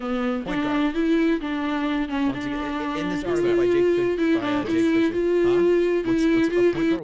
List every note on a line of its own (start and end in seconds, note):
0.00 0.44 B3
0.47 0.94 D4
0.94 1.40 E4
1.40 2.08 D4
2.08 2.32 C#4
2.34 3.25 D4
3.25 4.17 F4
4.17 4.41 E4
4.41 4.64 D4
4.67 5.12 E4
5.12 6.04 F4
6.04 6.50 E4
6.51 6.74 F4
6.75 6.99 E4